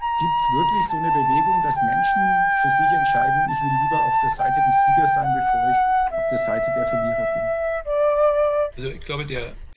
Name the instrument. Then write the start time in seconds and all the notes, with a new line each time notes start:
flute
0.00 A#5
0.88 A5
1.75 G5
3.47 A5
4.37 G5
5.22 F#5
6.10 E5
7.84 D5